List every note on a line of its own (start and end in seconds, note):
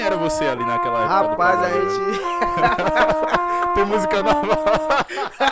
0.00 0.56 D#4
0.56 1.11 F4
1.11 1.39 D#4
1.39 1.67 F4
1.69 2.22 G4
2.22 2.78 F4
2.82 3.32 D#4
3.32 3.87 F4
3.91 4.19 D#4
4.19 4.46 D4
4.46 4.99 D#4